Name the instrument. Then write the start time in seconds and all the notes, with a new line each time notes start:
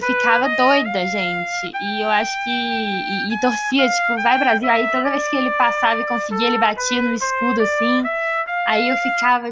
trumpet
0.01 B4
0.43 D#5
0.85 F5
1.72 G5
3.29 G#5
3.77 F5
4.17 G5
4.62 E5
5.04 D5
6.30 A4
6.76 B4
7.20 C5
7.58 D5
8.03 E5
8.46 F5